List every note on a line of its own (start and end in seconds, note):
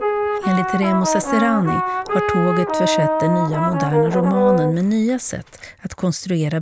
0.00 0.41 G#4
0.42 0.83 F#4
0.83 1.02 E4
1.02 1.23 D#4
1.23 1.64 C#4
1.64 2.05 F#4
2.08 2.68 G#4
2.68 3.50 D#4
3.53 3.72 E4
3.72 3.90 C#4
3.90 4.11 A#3
4.12 4.22 B3
4.23 4.32 C#4
4.32 4.73 B3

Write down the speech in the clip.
Enligt Remo Cesarani har tåget försett den nya moderna romanen med nya sätt att konstruera